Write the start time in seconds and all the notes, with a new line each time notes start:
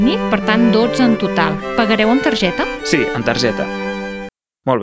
0.00 G3 G4 B4 D5
0.41 F#3 A4
0.60 B4
0.78 D3 G4 C5
0.99 F#4
1.17 G3 G4 B4
1.60 C4 C5 E5
1.98 B3 A4 F#5
2.19 A3
2.39 B3 D4 B4 G5
2.58 C4
2.79 D4 A4 F#5
3.20 G3 B4 G5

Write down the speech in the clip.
nit, per tant 12 en total. Pagareu amb targeta? Sí, amb targeta. Molt